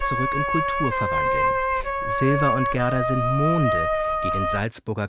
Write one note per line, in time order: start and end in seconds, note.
0.00 0.90 C#5
0.90 1.83 C5
1.83 2.75 C#5
2.76 4.60 D#5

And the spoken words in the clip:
zurück in Kultur verwandeln. Silva und Gerda sind Monde, die den Salzburger